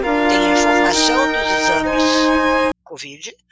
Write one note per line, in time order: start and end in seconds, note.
0.00 0.91 D4
0.00 0.93 F4
0.00 1.82 A#4
0.00 0.93 F5
0.91 2.72 D#4
0.91 1.84 G5
1.84 2.72 C5
1.84 2.72 G#5